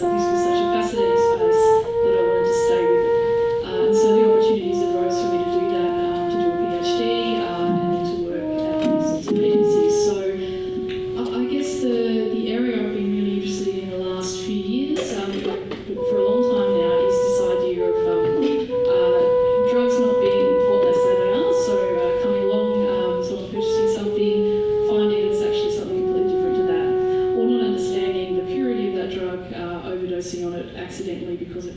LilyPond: \new Staff \with { instrumentName = "horn" } { \time 4/4 \tempo 4 = 65 f'4 ais'8 a'8 ais'2 | a'4 f'2.~ | f'4 dis'4 gis'4 fis'4~ | fis'1~ |
fis'4~ fis'16 b'2 a'8.~ | a'16 b'2.~ b'8.~ | b'4. a'8 gis'2 | fis'1 | }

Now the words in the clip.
that this was such a fascinating space that I wanted to stay with it. Uh, and so the opportunities arose for me to do that, um, to do a PhD, uh, and then to work at these sorts of agencies. So I I guess the, the area I've been really interested in in the last few years, um, for a long time now, is this idea of um, uh, drugs not being what they say they are. So uh, coming along, um, someone purchasing something, finding that it's actually something completely different to that, or not understanding the purity of that drug, uh, overdosing on it accidentally because it